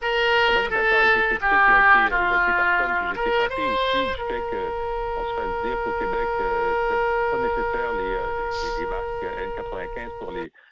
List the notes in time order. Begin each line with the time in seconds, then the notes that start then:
0.01 A#4
0.70 A4
1.40 G4
2.10 F4
3.15 A#4
3.49 C5
4.17 A#4